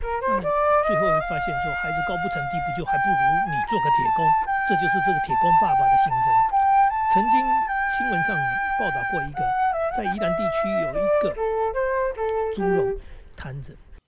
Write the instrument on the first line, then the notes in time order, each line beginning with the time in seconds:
flute
0.02 A#4
0.21 C5
0.43 D5
0.83 D#5
1.20 F5
2.86 G5
3.45 G#5
3.67 A#5
4.04 A5
4.46 G5
5.28 A5
5.67 G5
6.09 A5
6.51 G5
6.89 A5
7.68 G5
9.34 F#5
9.73 E5
9.90 F#5
10.04 G5
10.17 E5
10.93 D5
11.36 A4
11.73 C5
12.16 A4
12.58 G4